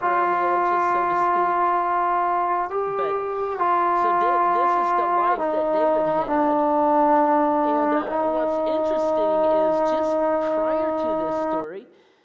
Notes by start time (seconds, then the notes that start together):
0.01 F4
2.69 G4
3.59 F4
5.37 D#4
6.26 D4
8.06 D#4